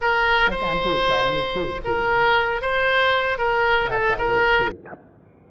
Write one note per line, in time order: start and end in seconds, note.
0.01 0.51 A#4
0.51 1.81 C5
1.84 2.61 A#4
2.61 3.38 C5
3.38 3.90 A#4
3.90 4.16 A4
4.18 4.70 A#4